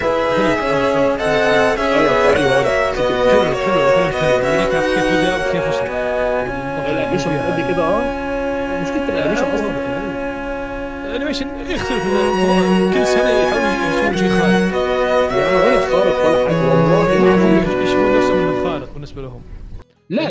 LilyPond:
<<
  \new Staff \with { instrumentName = "violin" } { \time 4/4 \tempo 4 = 102 e''2 fis''4 e''4 | fis''8 e''8 dis''4 cis''4 dis''8 e''8 | fis''4. gis''2~ gis''8~ | gis''1~ |
gis''1 | ais''2 gis''2 | fis''4 dis''4 e''4 dis''4 | cis''2 b'2 | }
  \new Staff \with { instrumentName = "horn" } { \time 4/4 b'4 cis''4 dis''4 cis''4~ | cis''4 b'4 cis''4 b'4~ | b'4 cis''4 dis''4 cis''4~ | cis''1~ |
cis''1~ | cis''8 b'8 cis''8 ais'8 dis''4 cis''8 b'8 | ais'4 b'4 cis''4 b'4~ | b'4 ais'4 fis'2 | }
  \new Staff \with { instrumentName = "cello" } { \time 4/4 gis'2 a'4 gis'4 | fis'1~ | fis'2. f'4~ | f'1~ |
f'1 | fis'2. f'4 | fis'1 | gis'4 fis'8 e'8 d'2 | }
  \new Staff \with { instrumentName = "cello" } { \time 4/4 e'8 dis'8 cis'4 c'4 cis'8 b8 | ais4 b4 ais4 b8 cis'8 | dis'4 ais4 b4 cis'4~ | cis'1~ |
cis'1 | ais8 gis8 fis4 b4 cis'4 | fis4 b4 ais4 b4 | e4 fis4 b,2 | }
>>